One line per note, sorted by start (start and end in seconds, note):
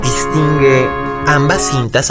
0.00 1.85 C#3
0.00 1.53 F4
0.00 1.85 G#4
0.00 1.53 C#5
1.53 1.83 F#4
1.53 1.85 D#5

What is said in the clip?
distingue ambas cintas,